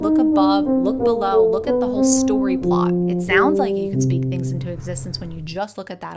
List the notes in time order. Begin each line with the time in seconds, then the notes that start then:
0.00 D#4
0.31 D4
0.66 C4
0.99 A#3
1.30 A3
1.66 B3
1.95 C4
2.61 F3
3.29 G3
3.92 C3